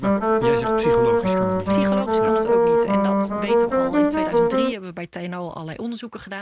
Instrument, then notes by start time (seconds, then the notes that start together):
bassoon
0.02 G3
0.19 A3
0.41 A#3
0.62 A3
0.82 A#3
1.22 F#3
1.65 G3
2.05 A3
2.45 A#3
2.86 G3
3.29 G#3
3.47 A#3
3.70 C4
3.92 D4
4.12 D#4
4.31 A#3
4.50 C4